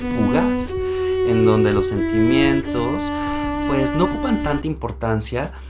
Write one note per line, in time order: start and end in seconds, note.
0.00 0.66 B3
0.68 1.96 F#4
1.96 2.62 E4
2.65 4.62 D4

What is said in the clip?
fugaz, en donde los sentimientos pues no ocupan tanta importancia,